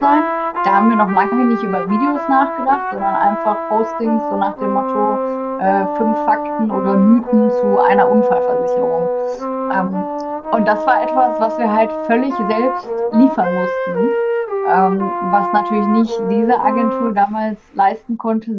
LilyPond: \new Staff \with { instrumentName = "trombone" } { \time 4/4 \tempo 4 = 112 e'4 f'4 g'4. f'8 | e'4 fis'8 e'2 d'8~ | d'8 c'2 d'4.~ | d'8 c'4 b2~ b8~ |
b4. c'4 d'4 dis'8~ | dis'2. f'4 | ais8 dis'8 c''4 ais'4 g'4 | f'2 ais4 c'4 | }